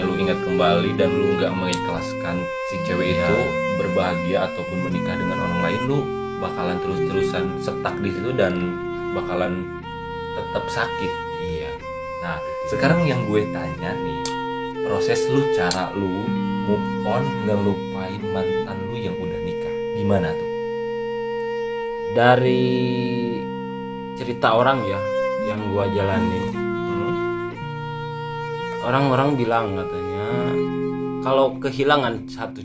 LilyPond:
\new Staff \with { instrumentName = "violin" } { \time 4/4 \tempo 4 = 61 g'4 gis'8 ais'8 c''2~ | c''4 b'4 g'2 | f'2 ais'2 | c''2 ais'4 a'4 |
ais'2~ ais'8 a'8 ais'4~ | ais'1~ | ais'4 c''4 ais'4 f'4 | ais'2 gis'2 | }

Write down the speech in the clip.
lu ingat kembali dan lu nggak mengikhlaskan si cewek Iya. itu berbahagia ataupun menikah dengan orang lain, lu bakalan terus-terusan setak di situ dan bakalan tetap sakit. iya Nah, Gitu. sekarang yang gue tanya nih, proses lu cara lu move on ngelupain mantan lu yang udah nikah, gimana tuh? dari cerita orang ya yang gua jalanin Hmm? orang-orang bilang katanya kalau kehilangan satu